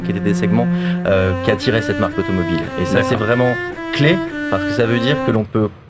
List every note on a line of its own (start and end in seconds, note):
0.00 1.06 F3
1.06 1.59 C4
1.59 2.11 D4
2.11 2.65 E4
2.65 3.18 C4
3.18 3.71 F4
3.75 4.29 E4
4.30 4.80 D4
4.80 5.34 C4